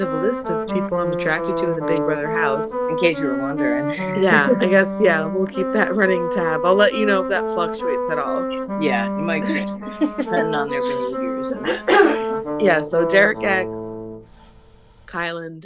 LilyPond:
\new Staff \with { instrumentName = "bassoon" } { \time 4/4 \tempo 4 = 135 c'4 a8 g8 f4 e4 | d4 a4 b4 cis'4 | d'4 fis4 g2~ | g8 c'4 b2 c'8~ |
c'8 a4 b4 c'4 g8~ | g2 gis4 a4 | b4 c'4 gis4 a4 | d4 e4 a,2 | }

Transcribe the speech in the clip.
of a list of people I'm attracted to in the Big Brother house. in case you were wondering. Yeah, I guess. Yeah, we'll keep that running tab. I'll let you know if that fluctuates at all. yeah, it might change depending on their behaviors. And, you know. Yeah. So Derek X, Kyland,